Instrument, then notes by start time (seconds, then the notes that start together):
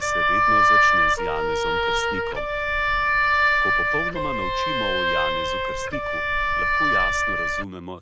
oboe
0.00 D5
1.17 A#4
2.35 D5
4.14 C5
5.91 D5